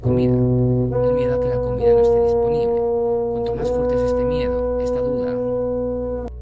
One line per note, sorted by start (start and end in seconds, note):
0.04 0.90 B2
0.90 1.79 B3
1.79 3.58 A#3
3.59 6.27 B3